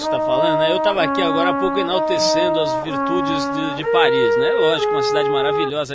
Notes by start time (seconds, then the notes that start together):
0.00 D#4
0.96 C#4
1.90 D#4
2.86 C#4
3.82 A#4
4.77 G#4